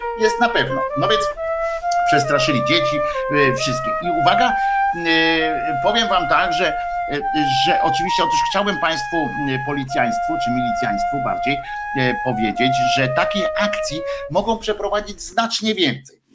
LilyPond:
\new Staff \with { instrumentName = "flute" } { \time 4/4 \tempo 4 = 134 ais'4. c''8 d''4 e''4 | f''4 dis''8 d''4. c''4 | dis''4 f''4 g''4 gis''4 | f''1 |
g''2 ais''4 gis''4~ | gis''2 f''2~ | f''2 gis''4. fis''8 | f''4 dis''2 cis''4 | }